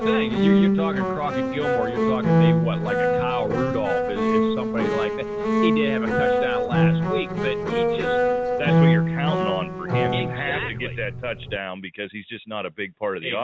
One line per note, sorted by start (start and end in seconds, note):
0.00 0.32 A3
0.33 0.97 G3
0.97 1.28 F#3
1.28 1.60 C4
1.61 1.93 B3
1.96 2.24 A3
2.24 2.86 E3
2.86 3.50 B3
3.53 3.84 C4
3.84 4.15 B3
4.15 4.79 A3
4.80 5.43 G#3
5.43 6.07 A3
6.09 6.71 B3
6.71 7.03 E3
7.03 7.35 F#3
7.35 7.67 G#3
7.68 8.00 A#3
8.01 8.65 B3
8.65 9.27 E3
9.27 9.90 F#3
9.90 10.54 B2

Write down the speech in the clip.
the thing. You're, you're talking Crockett Gilmore. You're talking maybe what, like a Kyle Rudolph is, is somebody like that. He did have a touchdown last week, but he just That's what you're counting on for him. You have to get that touchdown because he's just not a big part of the